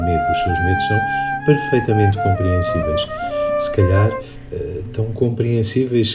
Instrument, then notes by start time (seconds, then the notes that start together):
flute
0.00 F5
0.47 G5
1.39 G#5
1.89 G5
2.16 F5
2.34 D#5
2.81 D5
3.07 D#5
3.17 F5
3.29 D5
3.78 C5